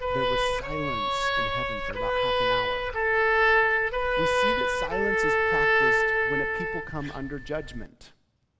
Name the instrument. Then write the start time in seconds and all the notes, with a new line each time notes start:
oboe
0.00 B4
0.62 C#5
1.94 B4
2.94 A4
3.92 B4
4.90 A4